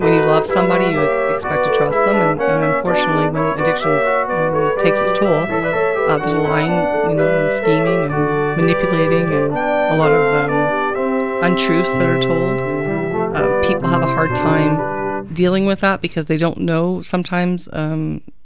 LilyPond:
<<
  \new Staff \with { instrumentName = "trumpet" } { \time 4/4 \tempo 4 = 126 b'4 e''2 d''4 | e''4 fis''8 e''8 d''4 cis''8 d''8 | e''4 d''8 cis''8 d''4 e''4~ | e''4 fis''2 e''4~ |
e''4 d''2. | g''4 f''4 d''4 e''4~ | e''1 | d''4 c''2 b'4 | }
  \new Staff \with { instrumentName = "horn" } { \time 4/4 fis'4 b'4 cis''4 b'4~ | b'4 cis''4 fis'8 gis'8 ais'8 b'8 | cis''4 b'2~ b'8 cis''16 d''16 | cis''8 b'8 a'4 d''2 |
cis''4 a'4 b'4. c''8 | d''4 a'4. g'4.~ | g'1~ | g'8 f'8 e'4 fis'4 g'4 | }
  \new Staff \with { instrumentName = "trombone" } { \time 4/4 dis'4 e'8 fis'8 g'4 fis'4 | e'8 d'8 cis'4 d'4 e'8 fis'8 | g'8 fis'4. g'4. a'16 b'16 | a'8 g'8 fis'8 e'8 d'4 b'4 |
a'8 g'8 fis'4 g'2 | d'4 c'4 d'4 c'4~ | c'2. g8 a8 | b4 c'4 d'2 | }
  \new Staff \with { instrumentName = "tuba" } { \time 4/4 a4 g4 ais4 b8 a8 | gis4 ais4 b4 cis'8 b8 | ais4 b8 a8 g8 fis8 g8 e8 | a4 d'8 cis'8 b8 a8 g4 |
a4 d4 g8 fis8 g8 a8 | b4 a4 b4 c'4~ | c'4 c4. d8 e8 f8 | g4 c4 b,16 d8. g4 | }
>>